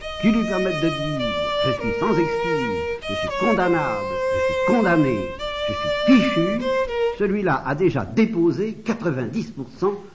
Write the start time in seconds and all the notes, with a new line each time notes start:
0.00 D#5
1.19 D5
1.79 A#4
3.02 D#5
3.29 C#5
3.59 C5
5.38 D5
6.60 C5
6.87 A#4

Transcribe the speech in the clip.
qui lui permettent de dire je suis sans excuse, je suis condamnable, je suis condamné, je suis fichu, celui-là a déjà déposé 90%